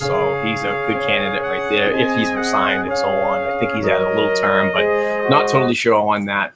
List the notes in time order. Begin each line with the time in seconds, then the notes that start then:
0.00 C#3 G#4 C#5 F5
0.93 C#4
1.42 F#5
1.89 C4 D#5 G#5
2.36 F#5
2.85 C#4 C#5 F5
3.80 F#3 A#4 D#5
4.74 G#3 G#4 C5
5.23 F#4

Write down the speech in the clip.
So he's a good candidate right there if he's resigned and so on. I think he's had a little term, but not totally sure on that.